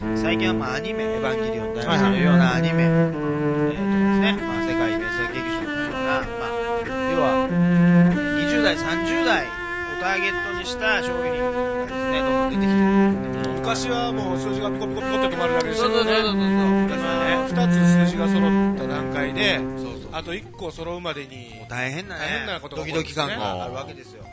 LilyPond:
\new Staff \with { instrumentName = "cello" } { \time 4/4 \tempo 4 = 96 a,4 a2 g8 f8 | e4 d4 g4 e'4 | f'8 e'8 d'8 c'8 ais4 c'4 | f4 d'4 e'4 f'4~ |
f'4 b2 c'4 | g4 c2. | c'8 b8 a4 g4 c'4 | f4 g4 c2 | }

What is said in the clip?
最近はまあアニメ、エヴァンゲリオンに代表されるようなアニメ、えーとかですね、まあ世界名作劇場のような、まあ、要は、えー20代、30代 をターゲットにした商品がですね、どんどん出てきてるんですね。昔はもう数字がピコピコピコって止まるだけでしたそうけどね。そうそうそうそう、昔は今、ね。二つ数字が揃った段階で、そうそうあと一個揃うまでに、大変なね、大変なことがドキドキ感があるわけですよ。